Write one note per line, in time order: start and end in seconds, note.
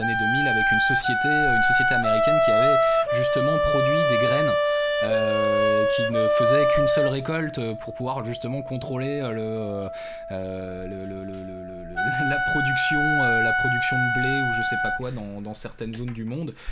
0.00 1.02 G5
1.03 2.03 F#5
2.03 3.05 E5
3.06 5.09 D5
5.10 6.12 C#5
6.12 7.13 D5
7.13 11.95 E5
11.95 15.00 F#5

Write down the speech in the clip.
années 2000 avec une société une société américaine qui avait justement produit des graines euh, qui ne faisait qu'une seule récolte pour pouvoir justement contrôler euh, le, euh, le, le- le- la production euh, la production de blé ou je sais pas quoi dans, dans certaines zones du monde.